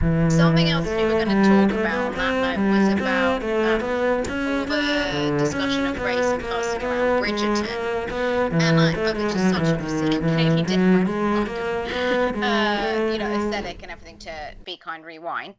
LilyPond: \new Staff \with { instrumentName = "cello" } { \time 4/4 \tempo 4 = 141 e2 a4 g4 | a8 b8 c'4 g4 c'4 | a4 b4 cis'4 d'4 | d4 cis'4 b4 ais4 |
b4 gis4 ais4 b4 | e4 a8 gis8 fis8 e8 dis4 | e4 fis4 gis4 ais4 | b4 gis4 a4 gis4 | }